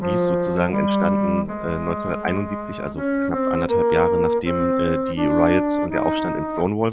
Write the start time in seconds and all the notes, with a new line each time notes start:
0.00 F3
0.71 G3
1.47 G#3
2.95 C#4
3.31 C4
3.67 A#3
4.44 C4
5.15 D4
5.89 D#4